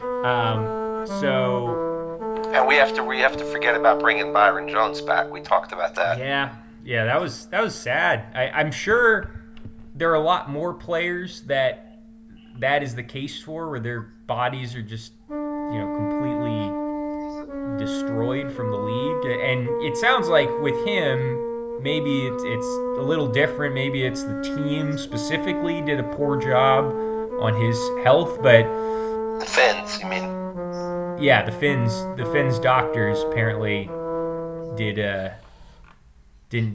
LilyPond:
\new Staff \with { instrumentName = "bassoon" } { \time 4/4 \tempo 4 = 55 b8 a8 g8 e8 a4 d4~ | d4 a2.~ | a1~ | a2 d'2 |
cis'4 b4 ais2 | b2 cis'4 d'4 | a4 b4 a4 gis8 fis8 | f4 fis8 e8 dis4 e4 | }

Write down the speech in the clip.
Um, so, and we have to we have to forget about bringing Byron Jones back. We talked about that. Yeah, yeah, that was that was sad. I, I'm sure there are a lot more players that that is the case for, where their bodies are just you know completely destroyed from the league. And it sounds like with him, maybe it's it's a little different. Maybe it's the team specifically did a poor job on his health, but the Fins, you mean? Yeah, the Fins. The Fins doctors apparently did uh, didn't